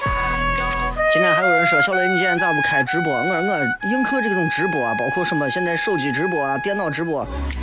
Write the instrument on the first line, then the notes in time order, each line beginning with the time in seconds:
trumpet
0.00 C#5
0.96 D#5
1.41 F5
1.91 F#5
2.37 G#5
2.86 F#5
3.79 G#5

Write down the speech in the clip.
I don't 今天还有人说小雷，你今天咋不开直播？我说我映客这种直播啊，包括什么现在手机直播啊、电脑直播，